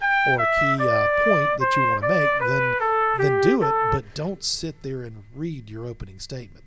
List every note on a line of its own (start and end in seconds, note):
0.00 0.38 G5
0.38 0.78 E5
0.79 1.60 D5
1.60 2.00 C5
2.01 2.40 D5
2.40 2.80 B4
2.80 3.18 A4
3.18 3.59 G4
3.61 4.02 A4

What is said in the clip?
or a key uh, point that you want to make, then then do it. But don't sit there and read your opening statement.